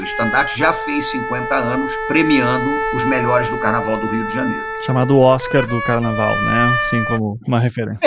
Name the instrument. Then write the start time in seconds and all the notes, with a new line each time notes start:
oboe
0.00 G#4
0.58 A4
5.39 B4
5.67 C#5
6.01 D5